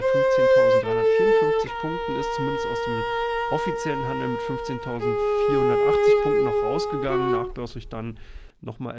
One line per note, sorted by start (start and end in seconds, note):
0.00 0.83 C5
0.83 1.66 A4
1.66 4.98 A#4
4.98 7.06 G#4
7.08 7.50 F#4